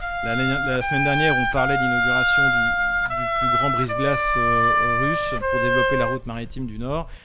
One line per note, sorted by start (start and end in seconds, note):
0.00 0.77 F5
0.80 1.56 G5
1.56 3.09 F5
3.09 3.86 E5
3.88 5.40 D5
5.40 6.17 C5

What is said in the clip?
La, semaine dernière, on parlait d'inauguration du, plus grand brise-glace euh, russe pour développer la route maritime du Nord.